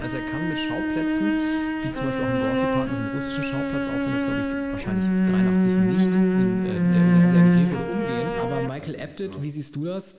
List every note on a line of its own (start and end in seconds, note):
0.00 1.94 D#4
1.94 2.86 C4
2.86 4.80 C#4
4.85 6.74 F#3
6.74 7.71 F3
7.72 8.69 A#3